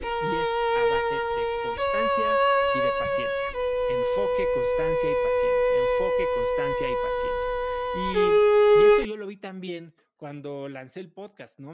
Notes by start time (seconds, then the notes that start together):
0.02 A#4
1.76 C#5
3.53 B4
8.14 G#4